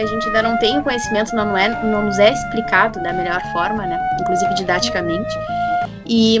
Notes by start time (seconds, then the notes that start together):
0.00 D#5
0.41 F5
0.61 F#5
0.84 G#5
1.27 F5
2.92 F#5
3.37 G#5
3.81 F#5
4.19 F5
4.63 D#5
5.47 F5